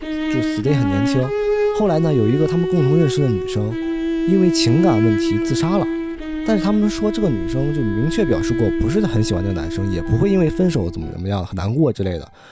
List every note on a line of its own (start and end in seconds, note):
0.01 0.63 D#4
0.64 1.22 C#4
1.22 1.84 G#4
1.86 3.70 F#4
3.70 6.17 E4
6.19 6.81 D#4
6.81 11.12 E4